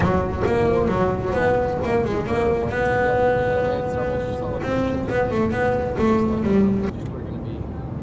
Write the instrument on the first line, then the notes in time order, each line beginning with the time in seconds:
double bass
0.00 F#3
0.46 A#3
0.88 F#3
1.33 B3
1.84 A#3
2.04 G#3
2.26 A#3
2.69 B3
4.63 C4
5.09 B3
5.30 A3
5.51 B3
5.98 A3
6.43 G3